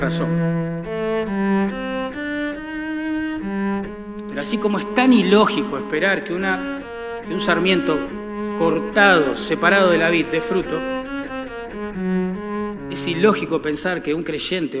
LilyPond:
\new Staff \with { instrumentName = "cello" } { \time 4/4 \tempo 4 = 141 e2 a4 g4 | c'4 d'4 dis'2 | g4 gis2.~ | gis2. cis'4 |
ais4 gis4 cis'4 gis4~ | gis4 cis'4 gis2 | ais4 c'4 cis'8 c'8 ais8 gis8 | fis4 gis4 cis2 | }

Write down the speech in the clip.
razón. Pero así como es tan ilógico esperar que, un sarmiento cortado, separado de la vid, dé fruto, es ilógico pensar que un creyente